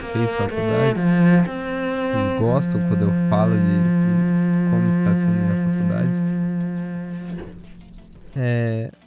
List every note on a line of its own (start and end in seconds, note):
0.00 0.49 A#3
0.50 0.95 A3
0.95 1.44 F3
1.46 2.44 C4
2.45 7.37 F3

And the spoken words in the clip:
fez faculdade? Vocês gostam quando eu falo de, de como está sendo minha faculdade? É,